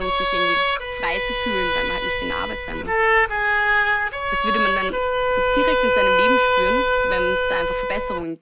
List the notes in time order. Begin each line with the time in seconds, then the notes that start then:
0.00 C#5
0.79 B4
2.87 A4
3.29 G#4
4.12 C#5
4.92 B4